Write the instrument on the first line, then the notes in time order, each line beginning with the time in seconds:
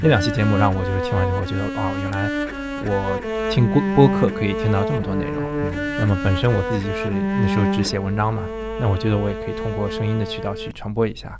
cello
0.01 D4
0.37 C#4
0.72 B3
1.43 C#4
2.13 D4
2.50 C#4
2.87 B3
3.22 A3
3.56 G3
4.30 A3
5.01 D3
5.73 D4
6.08 C#4
6.45 B3
6.82 A3
7.11 G3
7.88 A3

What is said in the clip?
那两期节目让我就是听完之后觉得哇，原来我听播播客可以听到这么多内容。嗯。那么本身我自己就是那时候只写文章嘛，那我觉得我也可以通过声音的渠道去传播一下。